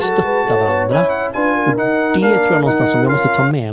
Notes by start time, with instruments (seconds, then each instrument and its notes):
0.00 tuba F#3, trombone F#4, horn A4, trumpet A5
0.22 tuba G#3, horn B4
0.45 tuba A3, horn C#5
0.67 tuba B3
0.89 tuba C#4, trombone E4, trumpet G#5
1.08 trumpet F#5
1.32 tuba D4, trombone F4, horn B4, trumpet G#5
1.54 horn A#4
1.76 trombone D#4, tuba D#4, trumpet F#5
2.20 tuba A#3, trombone D4, trumpet F5
2.63 trombone D#4, tuba D#4, trumpet F#5
3.05 tuba C#4, trombone F4, trumpet F5